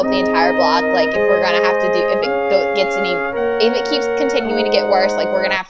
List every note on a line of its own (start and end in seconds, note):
0.00 1.11 C4
0.00 1.12 D#4
0.00 0.56 G#4
0.00 2.22 D#5
0.56 1.12 A#4
1.12 2.25 G#3
1.12 3.32 G#4
1.12 2.23 C5
2.22 3.35 C#4
2.22 4.45 C#5
2.22 3.33 F5
3.32 4.43 A#3
3.32 4.43 A#4
3.32 5.57 F#5
4.43 5.54 G#3
4.43 5.57 D#4
4.43 5.57 C5